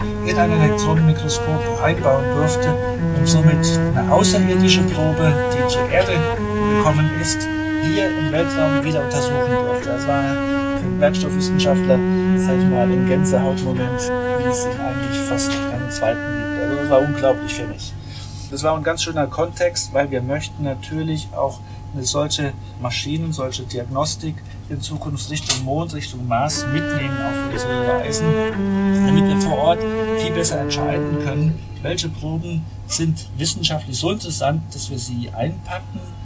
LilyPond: \new Staff \with { instrumentName = "cello" } { \time 4/4 \tempo 4 = 61 gis4 ais4 b4 e4 | fis4 b4 ais8 gis8 dis'4~ | dis'8 cis'8 b4 cis'4 fis4~ | fis2 b4 cis'4 |
d'2 d2~ | d1~ | d2. d'8 cis'8 | b8 a8 g4 a4 d4 | }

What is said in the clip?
in ein Elektronenmikroskop einbauen durfte und somit eine außerirdische Probe, die zur Erde gekommen ist, hier im Weltraum wieder untersuchen durfte. Das war für einen Werkstoffwissenschaftler, sage ich mal, ein Gänsehautmoment, wie es ihn eigentlich fast keinen zweiten gibt. Also das war unglaublich für mich. Das war ein ganz schöner Kontext, weil wir möchten natürlich auch solche Maschinen, solche Diagnostik in Zukunft Richtung Mond, Richtung Mars mitnehmen auf unsere Reisen, damit wir vor Ort viel besser entscheiden können, welche Proben sind wissenschaftlich so interessant, dass wir sie einpacken